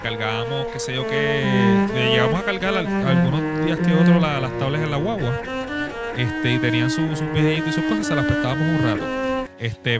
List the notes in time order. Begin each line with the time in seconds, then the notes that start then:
0.03 A#3
0.96 A3
1.42 G3
1.88 A3
2.36 A#3
2.64 A3
2.84 G3
3.06 F3
3.29 D#3
3.79 F3
4.24 A#2
5.20 A#3
5.45 C4
5.67 D4
5.90 A#3
6.16 D#4
7.08 D#3
7.56 D#4
8.02 D4
8.49 D#4
8.98 C4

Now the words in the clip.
cargábamos, qué sé yo, qué. Le llegamos a cargar al- algunos días que otros la- las tablets en la guagua. Este, y tenían su- sus videitos y sus cosas, se las prestábamos un rato. Este,